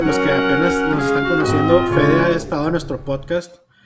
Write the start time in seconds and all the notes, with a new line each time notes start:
0.00 F#3 C#4 A#4 F#5
0.95 G#3 G#4 F5
1.21 F#4
1.42 G#2 C4 D#5
1.66 F4
1.90 C#3 G#3 C#5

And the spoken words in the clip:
los que apenas nos están conociendo, Fede ha estado en nuestro podcast